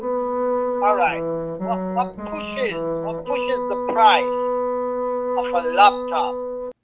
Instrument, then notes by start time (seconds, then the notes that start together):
bassoon
0.00 B3
1.06 E3
1.58 F#3
2.16 G#3
2.68 E3
3.23 B3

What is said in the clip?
All right. What what pushes what pushes the price of a laptop?